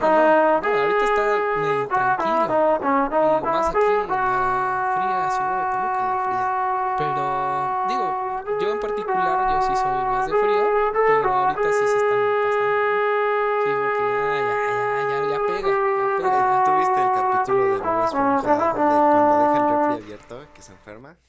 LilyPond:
\new Staff \with { instrumentName = "trombone" } { \time 4/4 \tempo 4 = 96 dis'4 gis'2 fis'8 e'8 | dis'8 cis'8 dis'8 e'8 gis'8 fis'4.~ | fis'1~ | fis'4. gis'4 fis'4.~ |
fis'8 gis'4 a'8 fis'8 gis'4.~ | gis'1~ | gis'4 g'4 fis'2 | g'8 e'8 cis'8 d'16 e'16 d'2 | }